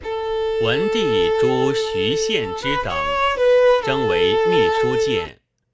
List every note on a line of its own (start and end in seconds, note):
0.03 2.61 A4
2.61 2.85 B4
2.90 3.37 C#5
3.37 3.82 B4
3.82 5.26 A4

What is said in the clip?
文帝诸徐献之等，征为秘书监，